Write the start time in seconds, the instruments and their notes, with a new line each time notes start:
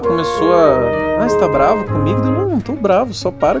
0.00 tuba A#3, trombone F4, horn A#4, trumpet C#5
0.35 tuba G#3
0.61 tuba G3, trombone D#4, trumpet D#5
0.91 tuba D#3
1.24 tuba G#3, horn G#4, trumpet C5
1.86 tuba G#2, trombone C4, horn D#4, trumpet G#4